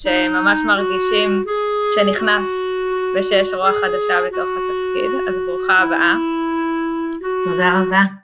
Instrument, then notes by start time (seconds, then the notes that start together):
clarinet
0.04 D#4
0.74 F#4
1.45 G#4
2.16 F#4
3.61 G#4
4.30 F#4
5.78 E4
7.20 F#4